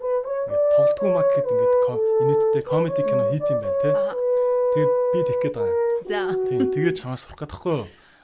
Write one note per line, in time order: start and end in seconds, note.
0.00 0.24 B4
0.24 0.48 C#5
0.49 0.97 D5
0.97 1.44 C#5
1.44 1.91 B4
1.91 2.63 A4
2.66 2.87 B4
2.87 3.35 C#5
3.39 3.63 D5
3.63 4.11 C#5
4.11 5.56 B4
5.56 6.04 A#4
6.05 7.02 F#4